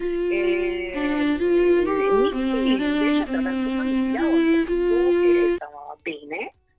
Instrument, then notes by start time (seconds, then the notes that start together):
viola
0.00 F4
0.94 D4
1.39 F4
1.86 G4
2.32 C4
2.78 D4
3.26 C4
4.18 E4
4.67 F4